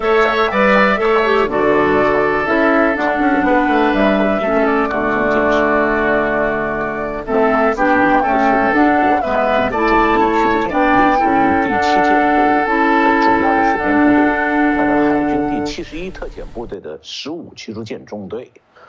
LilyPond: <<
  \new Staff \with { instrumentName = "flute" } { \time 4/4 \tempo 4 = 122 e''2. d''4~ | d''4 e''4 fis''2 | e''4. d''2~ d''8~ | d''2~ d''8. e''4 g''16~ |
g''4.~ g''16 fis''4 e''4 a''16~ | a''4.~ a''16 g''2 fis''16~ | fis''4.~ fis''16 a''4. g''8. | fis''1 | }
  \new Staff \with { instrumentName = "oboe" } { \time 4/4 cis''4 d''4 cis''4 a'4~ | a'2. b'4~ | b'4 a'4 fis'2~ | fis'2~ fis'8. a'4 g'16~ |
g'8. a'2 b'4 d''16~ | d''8. cis''4 d''4 a'4~ a'16~ | a'1~ | a'1 | }
  \new Staff \with { instrumentName = "clarinet" } { \time 4/4 a'4 b'4 a'8 g'8 fis'4~ | fis'4 e'4 d'2~ | d'4 cis'4 a2~ | a2~ a8. c'4 d'16~ |
d'8. a4 d'4 b4 e'16~ | e'4.~ e'16 d'4 e'4 d'16~ | d'4.~ d'16 e'2~ e'16 | d'1 | }
  \new Staff \with { instrumentName = "bassoon" } { \time 4/4 a4 g4 a4 d4~ | d4 cis'4 d'8 cis'8 b8 a8 | g4 a4 d2~ | d2~ d8. a4 b16~ |
b8. cis'4 d'4 gis4 a16~ | a4.~ a16 b4 cis'4 d'16~ | d'4.~ d'16 cis'2~ cis'16 | d'2 d2 | }
>>